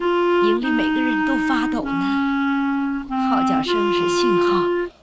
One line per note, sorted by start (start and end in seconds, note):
0.00 0.60 F4
0.60 1.82 D#4
1.82 3.04 C#4
3.08 3.65 C4
3.65 4.88 F4